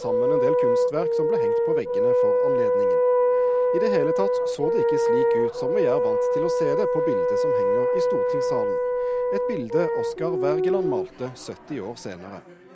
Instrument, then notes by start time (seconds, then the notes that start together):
horn
0.00 B4
0.93 A#4
1.85 B4
4.59 A#4
5.54 B4
9.69 A#4
10.16 F#4